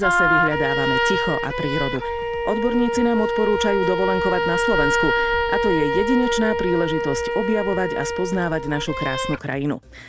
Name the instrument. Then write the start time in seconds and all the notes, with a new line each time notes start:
oboe
0.01 F4
0.50 A#4
1.48 B4
2.00 A#4
8.86 C5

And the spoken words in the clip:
zase vyhľadávame ticho a prírodu. Odborníci nám odporúčajú dovolenkovať na Slovensku a to je jedinečná príležitosť objavovať a spoznávať našu krásnu krajinu.